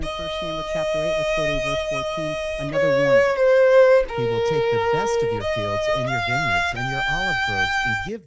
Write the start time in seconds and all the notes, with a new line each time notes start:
0.02 D#5
2.72 C#5
3.36 C5
4.08 A#4
5.40 D#5
6.07 F5
6.75 G5